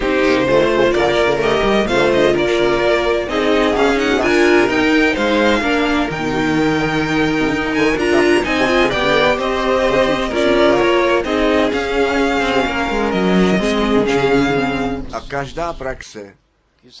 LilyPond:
<<
  \new Staff \with { instrumentName = "violin" } { \time 4/4 \tempo 4 = 128 c''2 d''4 dis''4 | f''8 dis''8 d''2 dis''4 | f''8 fis''8 gis''4 g''4 f''4~ | f''4 g''2.~ |
g''8 gis''8 ais''4 gis''4 g''4 | dis''2 d''4 cis''4 | dis''4 f''2. | dis''2 f''2 | }
  \new Staff \with { instrumentName = "violin" } { \time 4/4 g'4 c''4 ais'2 | c''4 ais'2 gis'4~ | gis'4 ais'2 c''4 | ais'1~ |
ais'2 dis''4 d''4 | c''2 ais'2 | gis'2. ais'4~ | ais'4 gis'2. | }
  \new Staff \with { instrumentName = "viola" } { \time 4/4 dis'4 f'2 g'4 | f'2. dis'4 | cis'8 dis'8 f'4 dis'2 | d'4 dis'2.~ |
dis'4 f'4 dis'8 f'8 g'4~ | g'2 f'2 | dis'4 cis'2.~ | cis'4 c'4 cis'4 c'4 | }
  \new Staff \with { instrumentName = "cello" } { \time 4/4 c'8 ais8 a4 ais4 a8 g8 | a4 ais2 c'4 | cis'4 d'4 dis'4 gis4 | ais4 dis2. |
dis'4 d'4 c'4 b4 | c'2 cis'4 ais4 | c'4 cis'4. c'8 ais8 gis8 | fis4 gis4 cis2 | }
>>